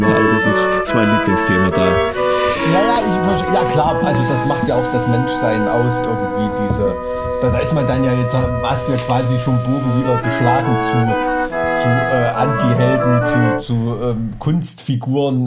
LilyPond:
<<
  \new Staff \with { instrumentName = "flute" } { \time 4/4 \tempo 4 = 141 cis''4 d''4 e''4 cis''4 | e''4 d''4 cis''4 fis''4~ | fis''4 gis''2 fis''4~ | fis''1 |
dis''1~ | dis''1 | e''4 fis''2 e''4~ | e''4 cis''4 d''4. c''8 | }
  \new Staff \with { instrumentName = "oboe" } { \time 4/4 a'2 b'4 a'4 | cis''4 b'4 ais'4 b'4~ | b'1~ | b'1~ |
b'1~ | b'2.~ b'8 a'8 | gis'4 cis''4 b'8 fis'8 gis'4~ | gis'4 e'4 a'8 e'8 fis'4 | }
  \new Staff \with { instrumentName = "clarinet" } { \time 4/4 e'4 fis'4 e'4. fis'8 | g'4 fis'4 e'4 fis'4~ | fis'4 e'2 dis'4~ | dis'1 |
fis'1~ | fis'1 | e'2 dis'4 b4~ | b4 a2 d'4 | }
  \new Staff \with { instrumentName = "bassoon" } { \time 4/4 a4 fis4 gis4 a4 | ais4 b4 cis'4 dis'4 | b4 e8 fis8 gis8 e8 b4~ | b1~ |
b1~ | b2. b,4 | cis'8 b8 a4 b4 e4~ | e4 a8 g8 fis8 e8 d4 | }
>>